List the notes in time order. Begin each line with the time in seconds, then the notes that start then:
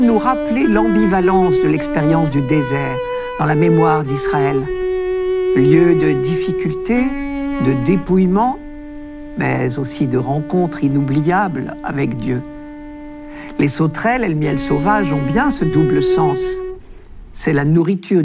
0.00 D4
0.61 E4
1.15 F#4
1.75 D4
2.31 B4
3.45 A4
4.05 G4
4.63 F#4
6.93 C#4
8.06 D4
14.44 C#4
15.59 F#4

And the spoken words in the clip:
nous rappeler l'ambivalence de l'expérience du désert dans la mémoire d'Israël. Lieu de difficulté, de dépouillement, mais aussi de rencontres inoubliables avec Dieu. Les sauterelles et le miel sauvage ont bien ce double sens. C'est la nourriture